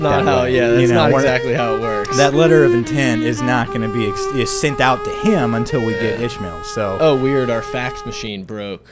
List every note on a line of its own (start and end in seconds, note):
0.00 0.50 G4
0.53 1.03 F4
1.03 1.54 A#4
1.56 1.82 G4
1.82 2.06 G#4
2.06 2.32 G4
2.33 2.83 F4
2.83 3.34 D#4
3.36 3.62 D4
3.66 4.67 G4
4.67 5.68 G#4
5.68 6.20 A#4
6.21 8.27 G#4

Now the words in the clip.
not that how. way, Yeah, that's you know? not exactly how it works. that letter of intent is not going to be ex is sent out to him until we get Ishmael. So oh, weird. Our fax machine broke.